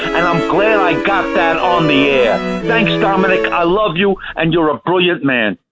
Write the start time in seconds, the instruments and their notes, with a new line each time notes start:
0.00 cello C#4, viola E4, violin G#4 E5
0.29 violin A4
0.52 cello D4, violin G#4 B4
1.06 cello C#4, violin A#4 C#5
1.56 cello B3, viola F#4, violin B4 D5
1.83 cello A3
2.08 cello G#3, viola B3, violin E5
2.33 cello F#3
2.60 cello E3, viola E4, violin A4 D5
2.87 violin G#4
3.11 cello A3, violin A4 C#5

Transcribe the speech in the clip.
And I'm glad I got that on the air. Thanks, Dominic. I love you, and you're a brilliant man.